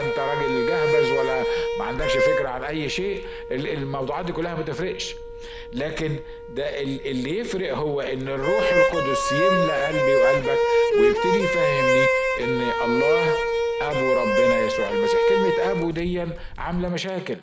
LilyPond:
\new Staff \with { instrumentName = "violin" } { \time 4/4 \tempo 4 = 121 ais'1 | c''4 ais'2.~ | ais'1~ | ais'1~ |
ais'4 c''4 cis''2 | c''4 ais'4 gis'8 ais'8 c''4~ | c''4 ais'2. | c''2 ais'2 | }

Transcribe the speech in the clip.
أنت راجل جهبذ ولا ما عندكش فكرة عن أي شيء. الموضوعات دي كلها ما لكن ده اللي يفرق هو إن الروح القدس يملأ قلبي وقلبك ويبتدي يفهمني إن الله أبو ربنا يسوع المسيح. كلمة أبو دي عاملة مشاكل